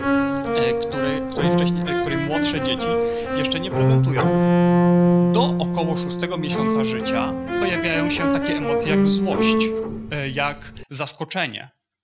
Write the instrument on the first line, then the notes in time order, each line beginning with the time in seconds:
double bass
0.00 C#4
0.44 A#3
0.91 C4
1.41 F3
1.85 F4
2.07 E4
2.31 D4
2.56 C4
2.78 A#3
3.24 C4
3.72 C3
4.21 F3
6.54 A3
7.01 C4
7.47 F4
7.72 E4
7.93 D4
8.18 C#4
8.41 D4
8.62 A#3
8.86 G3
9.37 A3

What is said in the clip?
e, której, której, wcześniej, e, której młodsze dzieci jeszcze nie prezentują. Do około szóstego miesiąca życia pojawiają się takie emocje jak złość, jak zaskoczenie.